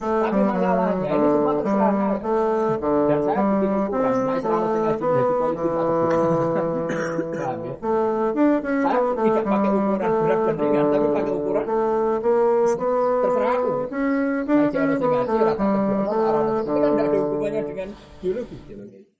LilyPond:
\new Staff \with { instrumentName = "bassoon" } { \time 4/4 \tempo 4 = 108 a8 g8 fis4 d4 g4 | a4 d4 g4 c'4 | a4 b4 e2~ | e2 a4 d'8 cis'8 |
b8 a8 g4 a4 d4~ | d4 a4 ais4 b4~ | b4 cis'4 d'8 cis'8 b8 a8 | g4 a4 d2 | }